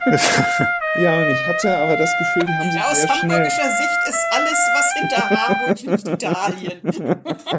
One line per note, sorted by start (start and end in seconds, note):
0.00 0.80 F5
0.80 1.61 D#5
1.61 2.44 F5
2.45 3.28 G5
3.28 4.11 F5
4.12 4.51 E5
4.51 4.90 F5
4.90 5.72 G5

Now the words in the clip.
ja, und ich hatte aber das Gefühl, die haben sich ja, sehr schnell... Aus hamburgischer Sicht ist alles, was hinter Harburg nicht Italien.